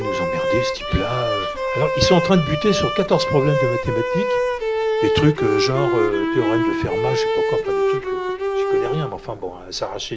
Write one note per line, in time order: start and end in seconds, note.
0.00 0.76 C5
0.79 1.55 D5
1.55 2.31 C5
2.32 3.08 D5
3.09 3.84 C5
3.84 4.59 B4
4.59 5.35 A4
5.36 5.74 G4
5.74 6.11 F4
6.11 6.87 E4
6.88 7.64 A4
7.64 8.02 G4
8.03 8.38 F#4
8.38 9.14 G4